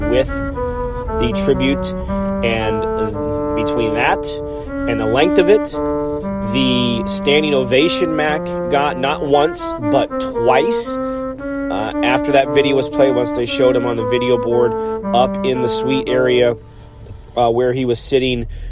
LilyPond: \new Staff \with { instrumentName = "bassoon" } { \time 4/4 \tempo 4 = 116 d'8 cis'8 b4 a8 g8 fis4 | g4 a4 d2~ | d4 cis'4 d'4 d4 | g2. c'4 |
f2 f'8 e'8 d'8 c'8 | ais4 c'4 cis'4 d'4 | d4 d'4 cis'4 b4 | a4 g4 a4 d4 | }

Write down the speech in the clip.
with the tribute, and uh, between that and the length of it, the standing ovation Mac got not once but twice uh, after that video was played, once they showed him on the video board up in the suite area uh, where he was sitting